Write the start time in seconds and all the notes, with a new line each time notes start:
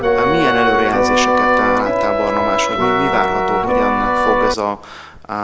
0.00 A#3 F#4 C#5 F#5
0.91 B3 B4 D5
1.84 C#4 E4 E5
2.75 F#3 F#4 A#4
3.65 B3 B4 D5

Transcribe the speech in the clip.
milyen előrejelzéseket láttál Barnamás, hogy mi, mi várható, hogyan fog ez a,